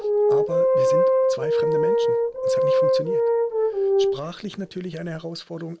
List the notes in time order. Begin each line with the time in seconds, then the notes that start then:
0.00 G#4
0.47 C5
1.38 A#4
2.34 C5
3.04 A#4
3.51 A4
3.72 G4